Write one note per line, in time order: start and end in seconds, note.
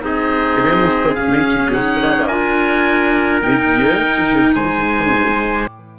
0.00 1.15 C4
0.00 1.13 D#4
0.00 2.26 G#4
0.00 1.14 D#5
1.14 1.71 C#4
1.14 2.30 C#4
1.14 1.71 F5
1.71 2.28 D#4
1.71 2.27 F#5
2.26 3.42 D4
2.26 3.43 F4
2.26 4.53 A#4
2.26 3.40 G#5
3.42 4.55 D#4
3.42 5.67 D#4
3.42 4.54 G5
4.54 5.67 G#3
4.54 5.67 C5
4.54 5.67 G#5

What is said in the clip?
cremos também que Deus trará mediante Jesus e com ele,